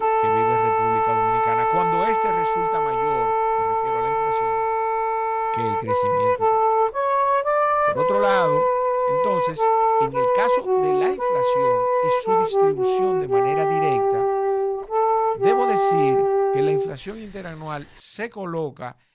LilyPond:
\new Staff \with { instrumentName = "saxophone" } { \time 4/4 \tempo 4 = 113 a'1~ | a'1~ | a'2. b'4 | a'4 cis''4 d''4 b'4~ |
b'2 a'4 b'4 | fis'4 b'2 a'8 g'8 | fis'4 g'2. | a'4 g'2. | }